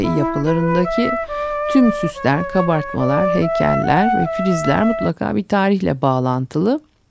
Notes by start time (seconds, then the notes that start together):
0.01 E4
0.45 B4
0.84 E5
1.27 D5
2.14 C#5
2.98 D5
3.40 E5
3.83 F#5
4.24 E5